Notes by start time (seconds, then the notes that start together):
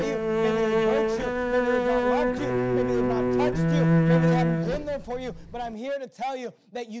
0.00 A3
1.22 B3
2.37 B2
3.53 E3